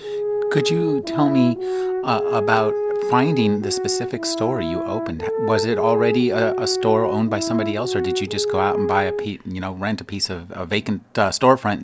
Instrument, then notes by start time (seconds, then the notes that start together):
horn
0.00 G#4
1.03 E4
1.55 F#4
2.05 G#4
3.61 F#4
4.11 E4
5.19 A4
5.69 G#4
6.18 F#4
7.25 E4
7.76 F#4
8.26 G#4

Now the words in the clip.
Could you tell me uh, about finding the specific store you opened. Was it already a, a, store owned by somebody else, or did you just go out and buy a piece, you know, rent a piece of a vacant uh, storefront